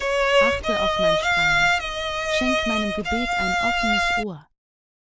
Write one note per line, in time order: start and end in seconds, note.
0.00 0.60 C#5
0.63 1.22 D#5
1.22 1.79 F5
1.79 3.00 D#5
3.05 4.23 F5